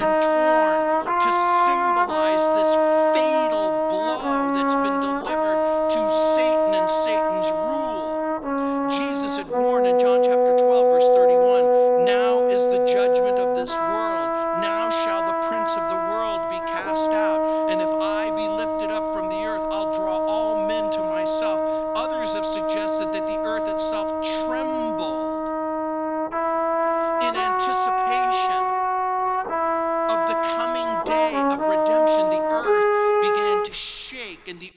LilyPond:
\new Staff \with { instrumentName = "trombone" } { \time 4/4 \tempo 4 = 57 dis'4 f'4 dis'2 | cis'4 dis'2. | cis'4 b2.~ | b4 e'2. |
dis'1~ | dis'1~ | dis'4 e'4 fis'2 | e'4. dis'16 cis'16 dis'4 gis'4 | }